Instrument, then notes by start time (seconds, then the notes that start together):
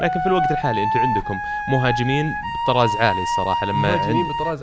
flute
0.00 F#5
0.61 A5
1.23 G#5
2.42 A#5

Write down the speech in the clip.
لكن في الوقت الحالي أنتم عندكم مهاجمين بطراز عالي الصراحة لما مهاجمين عند- بطراز